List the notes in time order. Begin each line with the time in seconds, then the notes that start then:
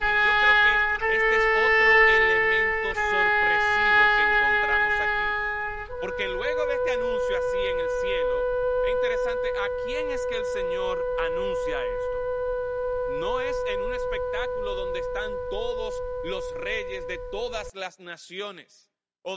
0.00 G#4
1.00 A4
2.95 G#4
5.89 B4